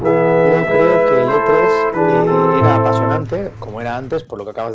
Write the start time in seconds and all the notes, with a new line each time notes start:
0.00 E3 B3 G#4 E5
0.66 G#3 E4 B4
1.27 A3 A4 C5
1.92 E3 D4 G#4 B4
2.26 C4 A4
2.59 A2 E4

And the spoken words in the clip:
Yo creo que el E3 eh, era apasionante, como era antes, por lo que acabas